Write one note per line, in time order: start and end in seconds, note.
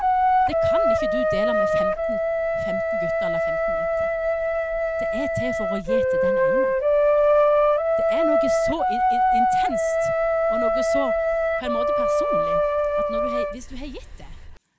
0.00 0.48 F#5
0.50 0.98 E5
0.98 1.94 D#5
1.95 5.82 E5
5.86 6.81 C5
6.81 7.77 D5
7.77 8.74 E5
8.76 9.70 F#5
9.70 11.63 E5
11.63 13.57 D5